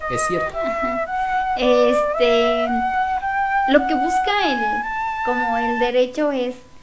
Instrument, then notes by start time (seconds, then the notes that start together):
flute
0.00 D#5
0.53 E5
1.05 F#5
1.60 D5
2.14 E5
2.66 F#5
3.20 G5
3.76 F#5
4.29 G#5
4.82 A5